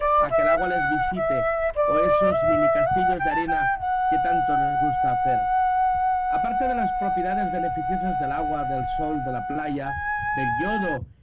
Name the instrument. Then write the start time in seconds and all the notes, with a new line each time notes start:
flute
0.00 D5
0.30 E5
0.56 F#5
1.15 E5
1.75 D5
2.31 E5
2.86 F#5
3.19 G5
3.29 A5
3.47 G5
3.76 F#5
9.83 G#5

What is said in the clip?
a que el agua les visite, o esos mini castillos de arena que tanto les gusta hacer. Aparte de las propiedades beneficiosas del agua, del sol, de la playa, del yodo